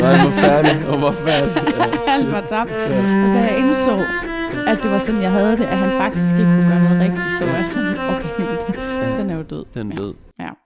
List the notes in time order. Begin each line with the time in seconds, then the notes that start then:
0.00 F3
0.27 G3
0.55 D#3
0.82 A#3
2.68 A3
2.91 G3
3.45 C4
3.98 F4
4.25 E4
4.53 D4
4.79 C4
5.08 A#3
5.58 C4
6.14 F3
7.16 F4
7.45 E4
7.72 D4
7.96 C4
8.21 A#3
8.75 C4